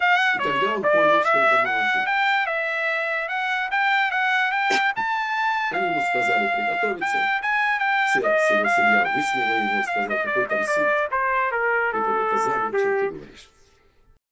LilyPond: \new Staff \with { instrumentName = "trumpet" } { \time 4/4 \tempo 4 = 146 fis''4 cis''4 d''4 e''4 | fis''4 g''4 e''2 | fis''4 g''4 fis''4 g''4 | a''2 f''2~ |
f''4 g''4 gis''4 g''4 | dis''4 f''4 g''2 | f''8 dis''8 d''8 dis''8 d''4 c''4 | ais'4 a'2 g'4 | }